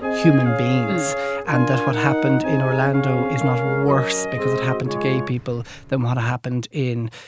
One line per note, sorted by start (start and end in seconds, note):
0.00 0.46 C4
0.00 1.46 G#4
0.00 0.46 D#5
0.00 0.45 G#5
0.45 1.43 C#4
0.45 1.43 C#5
0.45 1.41 F5
1.43 1.93 D4
1.43 1.94 F4
1.43 2.40 A#4
1.43 1.93 G#5
1.93 2.41 D#4
1.93 2.90 D#4
1.93 2.42 F#5
2.43 2.90 C4
2.43 3.38 G#4
2.43 2.91 G#5
2.90 3.13 C#4
2.90 4.35 C#4
2.90 3.87 F5
3.13 3.37 C4
3.38 3.62 A#3
3.38 4.34 A#4
3.62 3.86 G#3
3.86 4.35 F#3
3.86 4.84 D#5
4.34 4.83 G#3
4.34 4.84 C4
4.34 4.58 G#4
4.61 4.85 F#4
4.83 5.31 C#3
4.83 5.32 G#3
4.83 5.33 F4
4.83 5.34 C#5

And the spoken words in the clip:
human beings, and that what happened in Orlando is not worse because it happened to gay people than what happened in